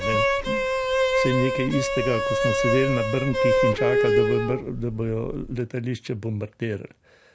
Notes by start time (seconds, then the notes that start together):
0.00 C#5
0.44 C5
1.70 C#5
3.33 C5
3.76 G#4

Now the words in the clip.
Ne. Vse nekaj istega, ko smo sedeli na brnkih in čakali, da, bo br, da bojo letališče bombardirali.